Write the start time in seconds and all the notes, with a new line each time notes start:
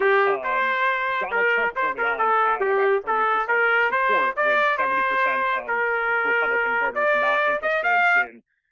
0.00 G4
0.43 C5
1.31 A#4
1.75 C5
1.97 A#4
2.17 A4
2.59 G4
3.06 A4
3.47 A#4
3.91 C5
4.36 D5
4.77 C5
5.67 A#4
6.95 D5
7.61 D#5
7.83 F5